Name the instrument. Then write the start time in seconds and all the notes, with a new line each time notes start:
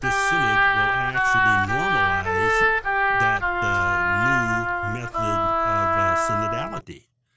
oboe
0.02 G4
1.13 F#4
1.67 G4
2.24 A4
2.84 G4
3.40 F4
5.12 E4